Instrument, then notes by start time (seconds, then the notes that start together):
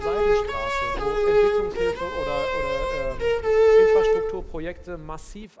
viola
0.00 G#4
0.48 C#5
0.98 G#4
1.75 A#4
1.96 C5
3.19 A#4
3.42 A4